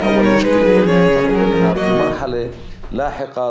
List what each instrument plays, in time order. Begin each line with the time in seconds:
0.00 cello G3, viola D#4, violin A#4 D#5
0.23 violin C#5
0.43 cello G#3, violin G#4 B4
0.65 cello F#3
0.86 cello F3, viola C#4, violin C#5
1.08 cello C#3
1.29 cello F#3, violin A#4
1.53 cello F3
1.74 cello F#3, viola A#3, violin F#4 D#5
1.93 cello D#3